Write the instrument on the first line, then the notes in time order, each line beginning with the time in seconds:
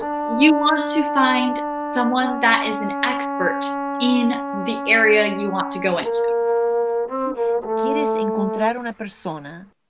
trombone
0.00 D4
2.18 C#4
6.01 A#3
7.08 C4
7.34 A#3
7.64 A3